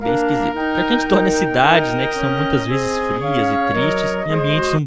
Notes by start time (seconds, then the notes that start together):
0.00 A#3 D4 A#4 F5
0.53 D#4 G5
1.09 D#3
1.60 D#4 A#4 D#5
2.14 C#4
2.65 C4 G#4 G#5
3.19 C#4 C#5 F5
3.71 F#3 A#4 D#5
4.27 G#3 G#4 C5
4.53 F#4